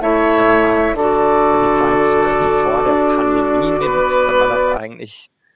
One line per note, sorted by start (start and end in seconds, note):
0.00 0.93 A3
0.00 0.95 E4
0.00 0.96 C#5
0.00 0.96 E5
0.93 2.83 D3
0.93 4.78 F#4
0.93 3.80 A4
0.93 4.78 D5
2.84 3.79 D4
3.80 4.78 B3
3.80 4.75 B4